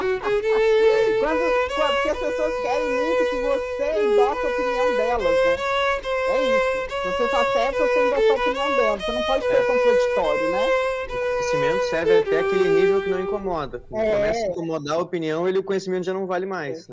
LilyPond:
\new Staff \with { instrumentName = "violin" } { \time 4/4 \tempo 4 = 142 fis'8 gis'8 a'2 b'4 | cis''4 b'2.~ | b'4~ b'16 gis'4 b'4.~ b'16~ | b'16 c''4 cis''4 c''4.~ c''16~ |
c''16 cis''2 b'4 a'8 b'16~ | b'16 cis''4 dis''4 b'4.~ b'16~ | b'16 c''2 b'4.~ b'16~ | b'8 a'8 g'2. | }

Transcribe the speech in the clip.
quando, quando, porque as pessoas querem muito que você endosse a opinião delas, né? É isso. Você só serve se você endossar a opinião delas. Você não pode ter é. contraditório, né? O conhecimento serve até aquele nível que não incomoda. Quando é. começa a incomodar a opinião, ele, o conhecimento já não vale mais, é.